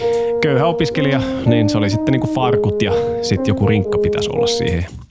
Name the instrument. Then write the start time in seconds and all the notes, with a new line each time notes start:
tuba
0.00 A#3
0.94 C4
1.45 D4
1.91 D#4
2.40 G#3
2.87 A#3
3.36 C4
3.61 A#3
3.83 G#3
4.34 A#3